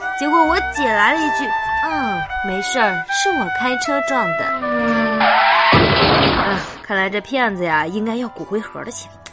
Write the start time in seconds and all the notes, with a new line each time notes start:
0.00 F#5
0.74 A5
1.89 G5
2.29 F#5
3.08 G5
3.45 F#5
3.84 E5
4.60 D5
5.36 E5